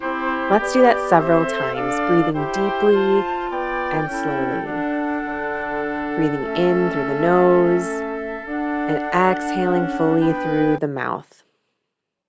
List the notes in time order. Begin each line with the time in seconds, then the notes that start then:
0.00 C4 E4 G4 C5
0.58 B3 G4 D5
1.16 C4 C5 E5
1.45 A4
1.73 D4 D5 F5
2.33 E4 G4 C5 G5
2.90 F4 A5
3.49 B3 D5 G5
4.04 C#4 E4
4.10 A4
4.64 D4 F#5
5.25 D3
6.38 A3 C#4
6.44 E5
8.45 D4 F#5
9.59 C#4
10.19 B3 B4 G5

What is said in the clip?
Let's do that several times, breathing deeply and slowly. Breathing in through the nose and exhaling fully through the mouth.